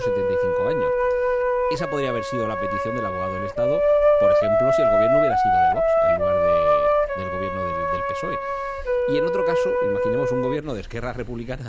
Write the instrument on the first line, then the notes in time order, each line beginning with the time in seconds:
flute
0.00 B4
1.77 C#5
3.55 D5
4.41 E5
5.29 F#5
5.74 E5
6.18 D5
7.07 C#5
8.85 B4